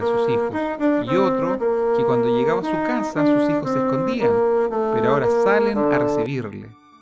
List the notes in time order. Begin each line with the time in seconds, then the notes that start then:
0.00 A#3
0.52 D#4
0.78 D4
1.06 C4
1.59 A#3
2.61 D#4
3.14 D4
3.63 C4
4.19 A#3
4.69 A3
5.21 A#3
5.73 D3